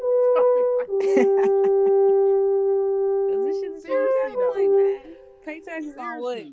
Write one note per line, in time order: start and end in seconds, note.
0.00 0.88 B4
0.88 3.87 G4
3.87 4.32 C5
4.33 4.55 B4
4.55 4.99 G4